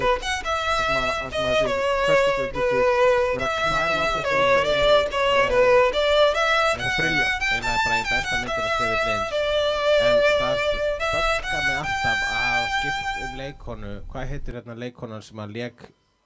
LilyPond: \new Staff \with { instrumentName = "violin" } { \time 4/4 \tempo 4 = 142 b'8 fis''8 e''2 dis''4 | cis''2 b'2 | e''2 cis''4 d''4 | cis''4 b'4 d''4 e''4 |
fis''4. g''8 a''4 g''8 fis''8 | e''2 d''2~ | d''2 e''4 fis''4 | g''1 | }